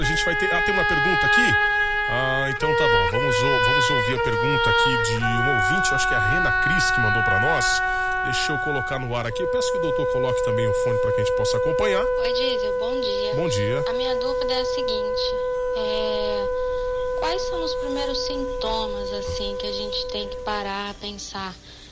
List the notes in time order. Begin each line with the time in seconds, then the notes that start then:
0.02 G#4
2.60 A#4
3.12 B4
4.16 A#4
5.20 F#4
9.28 B4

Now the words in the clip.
A gente vai ter. Ah, tem uma pergunta aqui. Ah, então tá bom. Vamos, vamos ouvir a pergunta aqui de um ouvinte, acho que é a Rena Cris que mandou para nós. Deixa eu colocar no ar aqui. Eu peço que o doutor coloque também o fone para que a gente possa acompanhar. Oi, Diesel, bom dia. Bom dia. A minha dúvida é a seguinte: é... quais são os primeiros sintomas assim que a gente tem que parar, pensar?